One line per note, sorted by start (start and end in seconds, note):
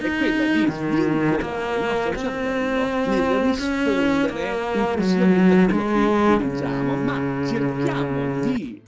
0.00 0.68 D#4
0.68 1.40 D#3
1.41 2.13 A#3
2.15 3.58 C4
3.58 4.29 C#4
4.29 4.98 A#3
4.98 5.69 F#3
5.71 6.40 G#3
6.40 8.55 C#3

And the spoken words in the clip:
è quella di svincolare vincolare il nostro cervello nel rispondere impulsivamente a quello che leggiamo, ma cerchiamo di